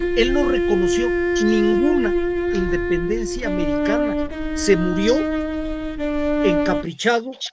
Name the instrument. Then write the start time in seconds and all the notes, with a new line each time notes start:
viola
0.00 F4
3.43 D4
4.31 D#4
5.98 D4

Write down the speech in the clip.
Él no reconoció ninguna independencia americana. Se murió encaprichado